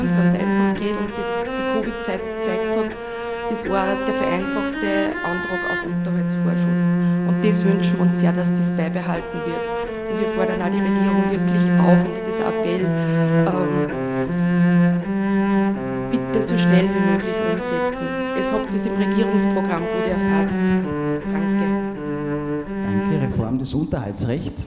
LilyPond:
\new Staff \with { instrumentName = "cello" } { \time 4/4 \tempo 4 = 82 f8 g8 gis8 ais8 c'8 ais8 a4 | ais4 c'4 cis'8 dis'8 f'4 | f1~ | f8 ais4 a4 g4 f8~ |
f8 a4 e4 d8 c8 f8~ | f8 g4 c4 f8 g8 a8 | b8 c'4 g4. a8 g8 | fis8 d8 g4 d4 g4 | }